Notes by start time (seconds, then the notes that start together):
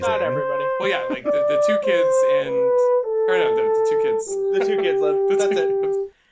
0.00 C5
1.24 D5
1.83 C5
2.45 B4
3.03 A4
4.26 G4